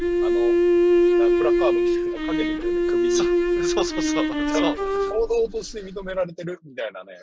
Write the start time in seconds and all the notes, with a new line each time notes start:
0.00 F4
2.16 D#4
2.62 F4
3.89 D#4
4.31 D4
4.76 G4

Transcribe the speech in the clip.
あの、プラカードみたいなのかけてたよね、首に。のそうそうそう、そう。報道として認められてるみたいなね。